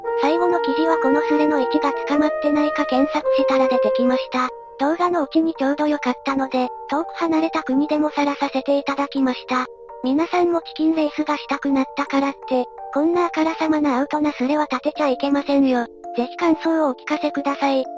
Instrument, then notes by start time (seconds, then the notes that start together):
horn
0.03 A#4
2.12 D#5
3.23 C5
4.30 A#4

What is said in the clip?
最後の記事はこのスレの位置が捕まってないか検索したら出てきました。動画のうちにちょうど良かったので、遠く離れた国でもさらさせていただきました。皆さんもチキンレースがしたくなったからって、こんなあからさまなアウトなスレは立てちゃいけませんよ。ぜひ感想をお聞かせください。